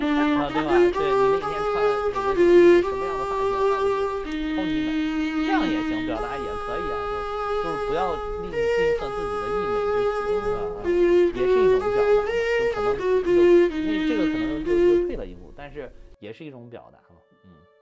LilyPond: \new Staff \with { instrumentName = "viola" } { \time 4/4 \tempo 4 = 127 d'4 dis'8 f'8 g'4 gis'4~ | gis'8 g'8 f'4 g'2~ | g'4 dis'2.~ | dis'4 gis'2.~ |
gis'2 ais'4 gis'4~ | gis'2. f'4 | fis'4 gis'4 ais'4 gis'8 fis'8 | f'4 dis'2 f'4 | }